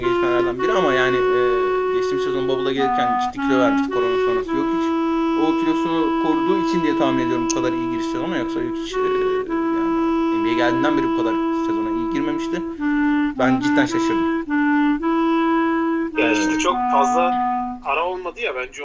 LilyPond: \new Staff \with { instrumentName = "clarinet" } { \time 4/4 \tempo 4 = 108 f'4 fis'2.~ | fis'4 b4 cis'4 fis'4 | e'1~ | e'1 |
fis'4 e'2.~ | e'2. d'4 | c'8 d'8 e'4 d'4 e'4~ | e'4 dis'4 b2 | }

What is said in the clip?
gelişmelerden biri ama yani e, geçtiğimiz sezon Bubble'a gelirken ciddi kilo vermişti korona sonrası yok hiç. O kilosunu koruduğu için diye tahmin ediyorum bu kadar iyi giriş sezonu yoksa yok hiç e, yani NBA geldiğinden beri bu kadar sezona iyi girmemişti. Ben cidden şaşırdım. Ya işte çok fazla ara olmadı ya bence